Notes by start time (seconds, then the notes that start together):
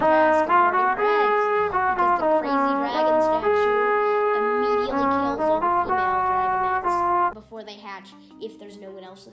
0.00 D#4
0.48 F4
0.73 F#4
0.97 G#4
1.72 F#4
1.96 F4
2.20 D#4
2.43 C#4
2.93 D#4
3.42 G#4
4.90 C#4
5.37 D#4
5.61 F4
5.88 F#4
6.83 F4